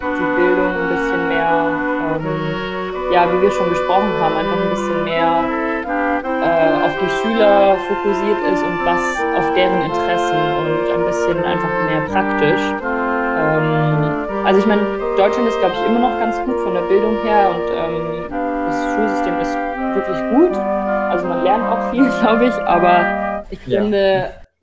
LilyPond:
<<
  \new Staff \with { instrumentName = "flute" } { \time 4/4 \tempo 4 = 82 b'4 fis''4 b'4 cis''4 | d''2. e''4 | f''8 g''2 a''4.~ | a''8 g''4 f''4 d''4 c''8~ |
c''8 ais'4 c''4 d''4.~ | d''8 dis''4 f''4 d''4.~ | d''4 f''2 dis''4 | d''4 c''4 d''4 dis''4 | }
  \new Staff \with { instrumentName = "oboe" } { \time 4/4 fis'2. ais'4 | b'2.~ b'8 a'8 | g'8 c''2. d''8~ | d''4 c''2 ais'8 a'8~ |
a'8 g'4 f'2 ais'8~ | ais'8 c''2 ais'4.~ | ais'4 g'2.~ | g'8 f'8 dis'4 f'4 g'4 | }
  \new Staff \with { instrumentName = "clarinet" } { \time 4/4 d'4 cis'4 d'4 fis'4~ | fis'2 g'8 f'8 e'4 | d'8 e'8 f'8 g'8 e'8 f'4.~ | f'8 e'4 f'2~ f'8 |
dis'8 d'4 c'4 ais8 d'8 g'8~ | g'4. f'2~ f'8~ | f'4 d'2 c'4 | b4 c'8 ais8 gis4 ais4 | }
  \new Staff \with { instrumentName = "bassoon" } { \time 4/4 b4 ais4 b4 fis4 | b4. a8 g4 c'4 | b8 c'8 d'8 e'8 c'8 f'8 e'8 d'8 | c'8 ais4 a4 ais4 f8~ |
f8 g4 a4 ais8 a8 g8~ | g8 ais4 a4 ais4.~ | ais4 b2 c'4 | g4 gis8 g8 f4 g4 | }
>>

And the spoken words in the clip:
die Bildung ein bisschen mehr, ähm, ja, wie wir schon gesprochen haben, einfach ein bisschen mehr äh, auf die Schüler fokussiert ist und was auf deren Interessen und ein bisschen einfach mehr praktisch. Ähm, also ich meine, Deutschland ist, glaube ich, immer noch ganz gut von der Bildung her und ähm, das Schulsystem ist wirklich gut. Also man lernt auch viel, glaube ich, aber ich ja. finde,